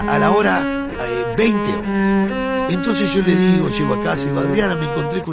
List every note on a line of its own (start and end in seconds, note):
0.00 0.43 G#3
0.43 0.89 C#4
0.94 1.38 A#3
1.38 1.83 G#3
1.84 2.29 G3
2.29 2.73 C4
2.73 3.19 C#4
3.19 3.65 F#3
3.66 4.11 G#3
4.15 4.59 C#3
4.59 5.24 A#3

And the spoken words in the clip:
a la hora eh, 20 horas. Entonces yo le digo, llego a casa y digo, Adriana, me encontré con